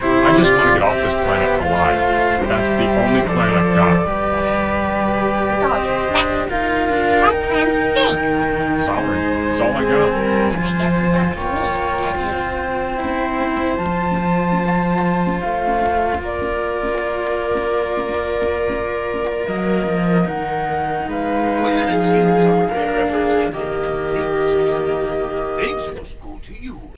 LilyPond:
<<
  \new Staff \with { instrumentName = "flute" } { \time 4/4 \tempo 4 = 74 c''8 d''8 e''4 f''4 e''4 | d''2. dis''4 | f''4 g''2 gis''4~ | gis''2 g''2~ |
g''4 a''2 f''4 | d''1 | dis''4 fis''4 f''2~ | f''4 dis''2. | }
  \new Staff \with { instrumentName = "viola" } { \time 4/4 g'4 c''2.~ | c''4 b'2 c''4 | ais'2. c''4 | gis'8 ais'8 c''4 cis''4 c''4~ |
c''1 | ais'1~ | ais'2 b'4 gis'4 | ais'8 gis'8 g'2. | }
  \new Staff \with { instrumentName = "cello" } { \time 4/4 e'8 f'8 g'4 f'4 g'4 | a'4 g'2. | f'4 dis'2. | c'4 f'2. |
e'4 f'2.~ | f'1 | ais4 dis'2. | d'4 ais2. | }
  \new Staff \with { instrumentName = "cello" } { \time 4/4 c4 c'8 b8 a4 g4 | f4 g2 c'8 d'8 | dis'8 d'8 dis'4 dis4 gis4~ | gis8 g8 f4 ais4 c'4~ |
c'4 f2 a4 | ais1 | fis8 f8 dis4 gis4 f4 | ais4 dis2. | }
>>